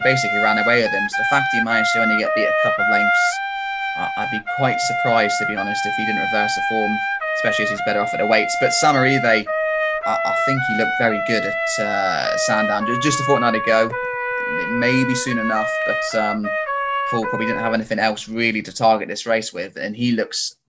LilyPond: \new Staff \with { instrumentName = "trumpet" } { \time 4/4 \tempo 4 = 108 f''4. gis''8 g''4 f''4 | dis''4 f''4 g''2 | f''2 g''2~ | g''4 dis''4 f''2~ |
f''4 dis''4 e''4 fis''4 | e''2 dis''4 cis''4~ | cis''4 b'2~ b'8 cis''8 | dis''4 e''8 dis''8 cis''4 b'4 | }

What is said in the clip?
basically ran away with him. So the fact he managed to only get beat a couple of lengths, I'd be quite surprised to be honest if he didn't reverse the form, especially as he's better off at the weights. But Samarrive I, think he looked very good at uh, Sandown just, a fortnight ago. It may be soon enough, but um, Paul probably didn't have anything else really to target this race with, and he looks